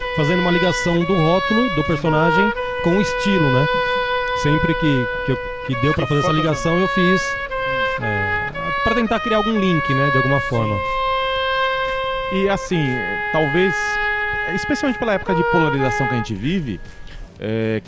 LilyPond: \new Staff \with { instrumentName = "oboe" } { \time 4/4 \tempo 4 = 118 b'2 cis''2 | ais'4 b'2.~ | b'2.~ b'16 cis''8 dis''16~ | dis''8. cis''2 c''4 gis'16~ |
gis'8. cis''4 dis''4 cis''4~ cis''16~ | cis''8. c''2.~ c''16~ | c''4 gis'2.~ | gis'2 ais'4 gis'4 | }